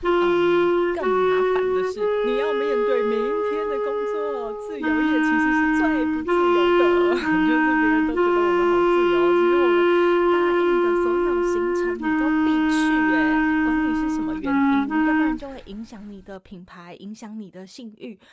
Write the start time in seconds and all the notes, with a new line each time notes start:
0.02 F4
0.99 F#4
1.93 G#4
4.80 D#4
6.25 F4
7.20 D#4
8.13 F4
11.99 D#4
14.41 C#4
14.86 D#4